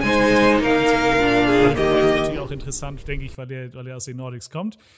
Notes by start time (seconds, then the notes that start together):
0.00 G#3 D#4 C5 G#5
0.60 A#3 A#4 F5
1.18 A#2 D4
1.46 G#4
1.74 D#3 A#3 G4 D#5